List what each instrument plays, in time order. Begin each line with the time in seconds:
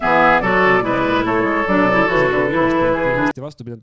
0.00 bassoon E3, clarinet B3, oboe G#4, flute E5
0.39 bassoon F#3, clarinet F#4, oboe A4, flute D5
0.81 bassoon G#3, clarinet E4, oboe B4
1.25 bassoon A3, oboe A4, flute C#5
1.43 bassoon G#3
1.67 bassoon F#3, clarinet D4, flute D5
1.91 clarinet E4
2.06 bassoon E3, clarinet F#4, flute C#5
2.30 bassoon D3, flute B4
2.49 bassoon E3, clarinet E4
2.93 oboe G#4
3.13 clarinet D4